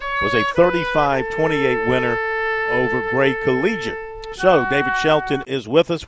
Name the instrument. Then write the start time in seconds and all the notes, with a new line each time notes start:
oboe
0.00 C#5
0.54 B4
1.11 A4
4.37 F#4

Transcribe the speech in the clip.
was a 35 28 winner over Gray Collegiate. So, David Shelton is with us.